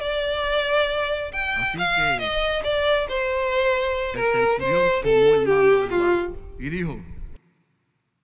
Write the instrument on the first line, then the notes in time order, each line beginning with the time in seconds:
violin
0.00 D5
1.32 G5
1.78 F5
2.19 D#5
2.63 D5
3.08 C5
4.15 A#4
4.59 C5
5.04 A4
5.45 G4
5.90 F4